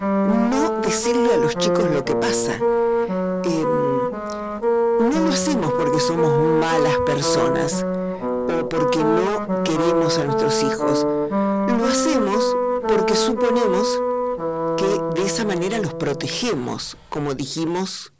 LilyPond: \new Staff \with { instrumentName = "bassoon" } { \time 4/4 \tempo 4 = 117 g4 a4 ais4 f4 | ais,4 ais4 fis4 b4 | gis4 ais4 fis4 b4 | ais4 b4 e4 fis4 |
b,4 b8 a8 gis8 fis8 e4 | a4 d4 g4 c'4 | b4 a4 b2 | e1 | }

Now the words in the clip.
no decirle a los chicos lo que pasa. Em, no lo hacemos porque somos malas personas o porque no queremos a nuestros hijos. Lo hacemos porque suponemos que de esa manera los protegemos, como dijimos